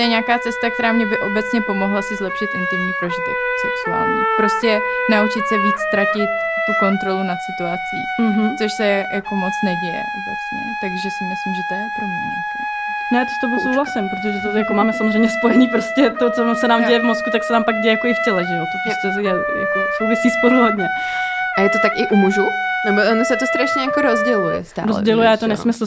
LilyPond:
\new Staff \with { instrumentName = "trumpet" } { \time 4/4 \tempo 4 = 78 b'2. cis''4 | b'4 a'4 b'4 cis''8 dis''8 | e''4 fis''2. | gis''1~ |
gis''2 fis''4 e''4~ | e''4 dis''2 e''4 | fis''4 d''4 e''4 fis''4 | e''8 fis''16 g''16 fis''4 e''4 d''4 | }